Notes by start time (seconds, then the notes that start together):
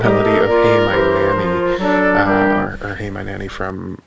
0.00 G3 G4 A#4 D#5
0.22 A3
0.45 A#3 F4 D5
0.88 E3 G4 C5
1.35 F3 F4
1.77 F#3 D4 A4 D5
2.24 G3 G4 A#4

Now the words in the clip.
melody of "Hey My Nanny," uh, or, or, "Hey My Nanny" from